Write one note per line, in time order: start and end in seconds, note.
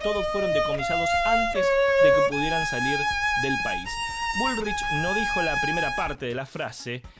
0.00 0.77 D#5
0.78 1.55 F5
1.55 2.31 C#5
2.31 3.85 G#5
3.85 4.62 A#5
4.64 6.15 G#5